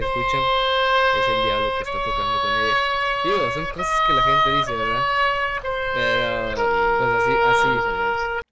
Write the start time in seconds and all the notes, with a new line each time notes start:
0.00 C5
1.85 C#5
3.78 D#5
4.66 C#5
5.63 C5
6.56 A#4